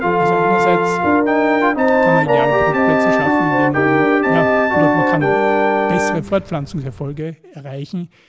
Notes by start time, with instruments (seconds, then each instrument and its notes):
0.00 tuba F3, trombone F4, horn A4, trumpet F5
1.01 tuba D4, horn A#4
1.25 trombone D#4, trumpet G5
1.61 trombone F4
1.74 tuba C4, trombone D#4, horn C5, trumpet A5
2.24 tuba A#3, trombone D4, horn D5, trumpet A#5
2.51 trombone G4
2.73 tuba C4, horn D#5, trumpet A5
3.23 tuba D4, trombone F#4, horn D5
3.51 horn C5
3.73 tuba D#4, trombone G4, horn A#4, trumpet G5
3.99 tuba D4
4.22 tuba C4, horn D#5, trumpet A5
4.69 tuba D4, trombone F#4, horn D5
4.95 horn C5
5.20 tuba G3, trombone D4, horn A#4, trumpet G5